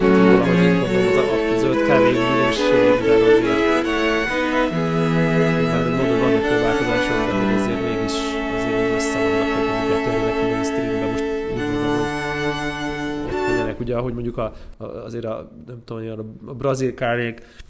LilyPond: <<
  \new Staff \with { instrumentName = "violin" } { \time 4/4 \tempo 4 = 140 fis'4 cis''2. | b'4 cis''4 b'4 a'4 | e''4 fis''4. e''4.~ | e''2. fis''4~ |
fis''4 e''2.~ | e''1~ | e''2. fis''4~ | fis''2. a''4 | }
  \new Staff \with { instrumentName = "violin" } { \time 4/4 cis'4 gis'4 a'2 | b'4 a'4 gis'4 a'4 | gis'4 cis''4 b'4 gis'4~ | gis'2 a'2 |
b'2 a'2~ | a'1~ | a'1~ | a'1 | }
  \new Staff \with { instrumentName = "viola" } { \time 4/4 a4 cis'4 fis'4 e'4~ | e'2 d'4 e'4~ | e'2 dis'4 b4~ | b2 cis'4 d'4~ |
d'2 cis'2~ | cis'1~ | cis'2. d'4~ | d'2. fis'4 | }
  \new Staff \with { instrumentName = "cello" } { \time 4/4 fis4 f4 fis8 gis8 a4 | gis4 a4 b4 cis'8 d'8 | cis'8 b8 a4 b4 e4~ | e2 a4 d'8 cis'8 |
b8 a8 g4 a2~ | a1~ | a2. d4~ | d2. d'4 | }
>>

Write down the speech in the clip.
Tehát, hogy valahogy így gondolom, az a zöld kávé minőségben azért már mondod, vannak próbálkozások, de hogy azért mégis, azért még messze vannak, hogy mondjuk betörjenek a mainstreambe. Most úgy mondom, hogy ott legyenek, ugye, ahogy mondjuk a, azért a, nem tudom, a brazil kávék